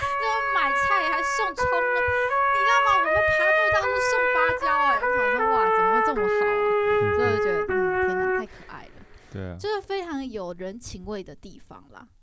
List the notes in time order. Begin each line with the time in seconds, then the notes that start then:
0.00 C#5
1.57 B4
2.29 C#5
3.05 D#5
3.82 B4
4.60 C#5
5.01 B4
5.38 A4
6.16 G#4
7.68 F#4